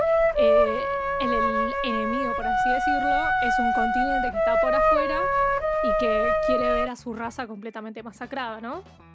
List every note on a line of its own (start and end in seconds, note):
0.00 0.32 E5
0.34 0.66 D5
0.66 2.40 C#5
2.40 4.32 F#5
4.33 4.64 E5
4.64 4.96 D#5
4.96 5.59 C#5
5.60 6.87 D#5